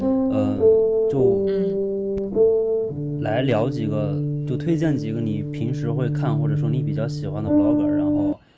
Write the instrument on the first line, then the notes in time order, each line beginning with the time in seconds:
tuba
0.00 C4
0.58 A3
1.17 G3
2.34 A3
2.89 D3
7.46 D4